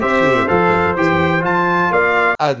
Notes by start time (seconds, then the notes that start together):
0.00 C4 G4 C5 E5
0.47 F3 A4 F5
0.96 E3 G4 G5
1.40 F3 F4 A5
1.90 A#3 D5 F5